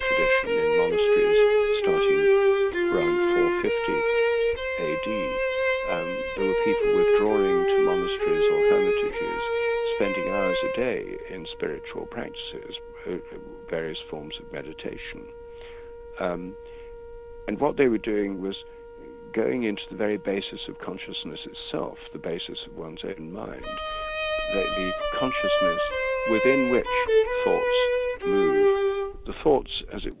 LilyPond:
\new Staff \with { instrumentName = "violin" } { \time 4/4 \tempo 4 = 66 c''8 ais'8 gis'4 g'4 f'4 | ais'4 c''2 ais'8 gis'8 | g'4 gis'4 ais'4 c''4 | ais'1~ |
ais'1~ | ais'1~ | ais'2 dis''4. d''8~ | d''8 c''4 b'16 a'16 b'4 g'4 | }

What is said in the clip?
tradition in monasteries starting around 450 AD. Um, there were people withdrawing to monasteries or hermitages, spending hours a day in spiritual practices, various forms of meditation. Um, and what they were doing was going into the very basis of consciousness itself, the basis of one's own mind, the, the consciousness within which thoughts move. The thoughts, as it